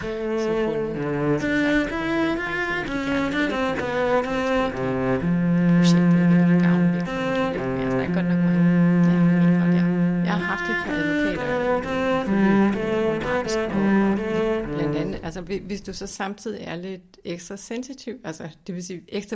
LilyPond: \new Staff \with { instrumentName = "cello" } { \time 4/4 \tempo 4 = 127 a2 d4 d'4 | e'4 f'4 cis'4 d'8 c'8 | b4 c'4 c4 f4~ | f2. c'4 |
c4 f2.~ | f2 f'4 d'4 | b4 c'4 g4 a4 | b8 a8 g4 a4 d4 | }